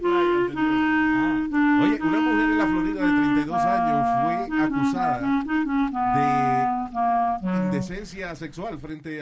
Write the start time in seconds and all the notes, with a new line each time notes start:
0.00 F4
0.53 D#4
1.49 D4
1.97 D#4
2.97 D4
3.49 A#3
4.47 D#4
4.69 C#4
4.93 B3
5.18 C#4
5.45 D#4
5.64 C#4
5.91 B3
6.91 A#3
7.39 F#3